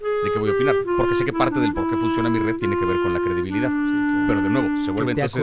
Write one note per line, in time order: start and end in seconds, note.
0.00 0.43 G#4
0.43 0.84 G4
0.84 1.28 F4
1.30 1.50 E4
1.50 1.72 D4
1.73 2.58 E4
2.58 3.45 F4
3.48 5.21 D4